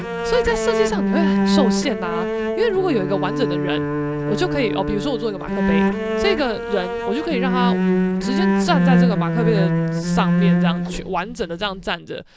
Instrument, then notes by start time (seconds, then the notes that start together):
cello
0.00 A#3
0.48 A3
0.90 G3
1.84 A3
2.74 D3
5.47 G3
5.92 A3
6.39 A#3
7.29 F#3
8.23 G3
8.66 F3
9.14 E3
10.02 F3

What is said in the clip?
所以在设计上你会很受限呐、因为如果有一个完整的人，我就可以哦，比如说我做一个马克杯，这个人我就可以让他。直接站在这个马克杯的上面，这样去完整的这样站着。